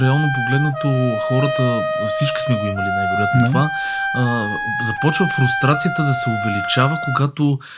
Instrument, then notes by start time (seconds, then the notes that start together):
clarinet
0.00 G5
0.73 D#5
2.74 F5
3.51 G5
4.24 G#5
4.97 G5
5.71 F5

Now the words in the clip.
реално погледнато хората, всички сме го имали най-вероятно Да. това, а, започва фрустрацията да се увеличава, когато